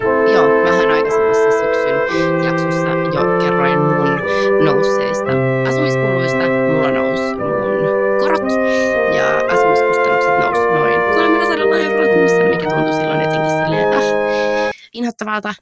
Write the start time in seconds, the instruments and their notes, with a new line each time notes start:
0.00 tuba A3, trombone C4, horn E4, trumpet A4
1.04 trombone E4, horn A4, trumpet C5
1.58 horn B4
2.08 tuba E3, trombone G4, horn C5
3.15 tuba F3, trombone A4, trumpet D5
4.20 tuba G3, trombone G4, horn B4
5.25 tuba C3, horn C5, trumpet E5
6.32 tuba C4
7.38 tuba G3, horn B4, trumpet D5
8.40 tuba C4, horn C5, trumpet D#5
8.95 tuba A#3
9.47 tuba A3, trombone F4, trumpet F5
10.52 tuba A#3, horn A#4, trumpet D5
11.05 tuba G#3
11.55 tuba G3, trombone A#3, trumpet D#5
12.11 tuba F3
12.61 tuba D#3, trombone D#4, trumpet G5
13.69 tuba G#3, horn C5, trumpet G#5